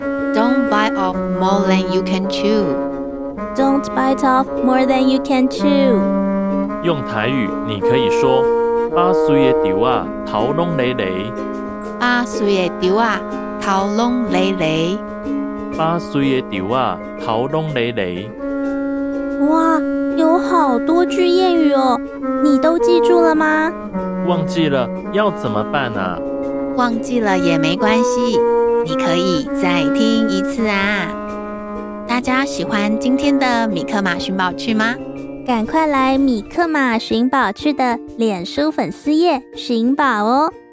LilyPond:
\new Staff \with { instrumentName = "bassoon" } { \time 4/4 \tempo 4 = 54 cis'4 fis4 cis4 gis4 | cis4 g4 gis4 ais4 | dis4 gis2.~ | gis1~ |
gis8 cis'2.~ cis'8 | c'8 ais8 gis8 fis4 gis4 cis8~ | cis8 cis'8 b8 ais8 c'8 cis'4 gis8~ | gis4 cis2. | }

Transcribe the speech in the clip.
Don't bite off more than you can chew. Don't bite off more than you can chew. 用台语，你可以说：八岁的丢啊，头拢累累；八岁的丢啊，头拢累累；八岁的丢啊，头拢累累。哇，有好多句谚语哦，你都记住了吗？忘记了要怎么办啊？忘记了也没关系。你可以再听一次啊！大家喜欢今天的米克马寻宝趣吗？赶快来米克马寻宝趣的脸书粉丝页寻宝哦！